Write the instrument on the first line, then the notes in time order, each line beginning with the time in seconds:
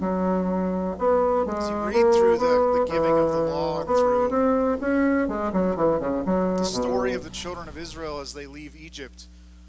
bassoon
0.00 F#3
0.98 B3
1.45 G#3
1.92 A#3
2.37 B3
2.88 E3
3.86 B3
4.29 C4
4.80 C#4
5.27 G#3
5.52 F#3
5.76 E3
5.99 C#3
6.25 F#3
6.71 B2